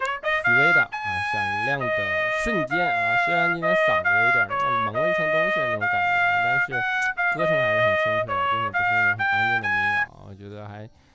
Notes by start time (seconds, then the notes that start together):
0.00 C#5
0.23 D#5
0.43 F5
0.91 G#5
1.79 D#5
2.69 F5
3.61 D#5
4.03 F5
4.49 C#5
4.94 D#5
5.80 F5
6.70 F#5
7.16 F5
7.38 D#5
8.27 C#5
8.73 F5
9.18 G5
9.62 G#5